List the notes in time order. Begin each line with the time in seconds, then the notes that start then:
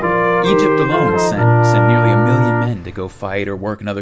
0.00 F3 F4 A#4 D5
0.44 D#3 G4 C5
0.90 F3 F4 A4
1.14 D#4
1.36 A#2 D4 F4 A#4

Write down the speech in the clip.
Egypt alone sent, sent nearly a million men to go fight or work in other